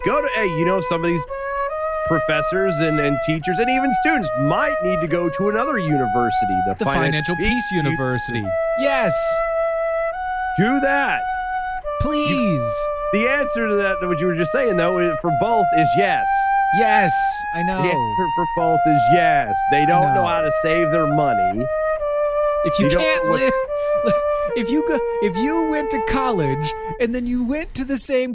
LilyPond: \new Staff \with { instrumentName = "flute" } { \time 4/4 \tempo 4 = 71 b'4. cis''8 dis''4 e''4 | fis''4 dis''4 cis''4 fis''4 | gis''2 e''2 | fis''2 d''2~ |
d''4 dis''4 f''4 g''4~ | g''8 gis''8 ais''4 f''4 g''4 | dis''4 f''8 dis''8 d''4 c''4 | d''4 ais'4 a'2 | }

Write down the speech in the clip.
Go to hey, you know some of these professors and, and teachers and even students might need to go to another university, the, The Financial, Peace, University. Yes. Do that. Please. The answer to that, what you were just saying though, for both is yes. Yes, I know. The answer for both is yes. They don't know. know. how to save their money. If you You can't what- live, if you go, if you went to college and then you went to the same